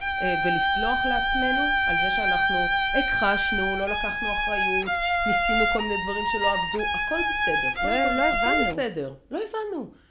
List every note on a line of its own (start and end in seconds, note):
0.00 3.86 G5
3.86 4.83 G#5
4.86 5.78 F5
5.78 6.75 A#5
6.78 7.75 G#5
7.76 8.72 F5